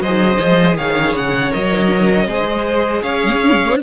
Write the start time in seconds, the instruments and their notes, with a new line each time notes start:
0.00 cello F#3, viola G#4, violin C5 D#5
0.39 cello F3
0.76 cello D#3, violin C#5 F5
1.13 cello C#3, violin F#5
1.50 cello F#3, viola A#4, violin D#5
2.26 cello G#3, viola G#4, violin C5
3.02 cello C#4, violin C#5 F5